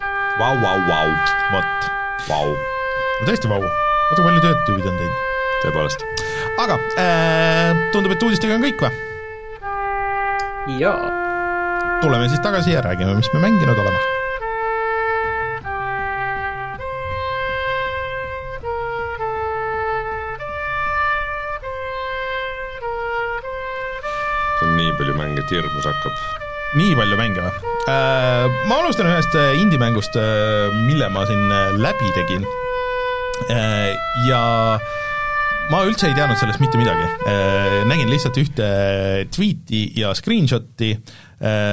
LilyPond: \new Staff \with { instrumentName = "oboe" } { \time 4/4 \tempo 4 = 50 g'2 c''4 d''4 | c''4 a'2. | g'4 f'2 c''4 | a'4 g'4 c''4. ais'8 |
a'4 d''4 c''4 ais'8 c''8 | d''4 dis''4 d''4 ais'8 c''8 | d''4 dis''4 d''8 c''8 b'4 | e''4 d''4 g'8 a'8 b'4 | }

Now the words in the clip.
Vau, vau, vau. vot. Vau. no tõesti vau, vaata palju tööd tüübid on teinud. tõepoolest. aga äh, tundub, et uudistega on kõik või? jaa. tuleme siis tagasi ja räägime, mis me mänginud oleme. see on nii palju mänge, et hirmus hakkab. nii palju mänge või? Äh, ma alustan ühest indie-mängust, mille ma siin läbi tegin ja ma üldse ei teadnud sellest mitte midagi. Nägin lihtsalt ühte tweet'i ja screenshot'i